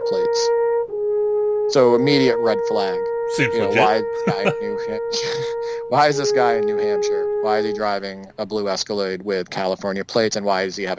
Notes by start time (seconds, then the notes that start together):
0.00 A#4
0.89 G#4
1.76 A#4
6.08 G#4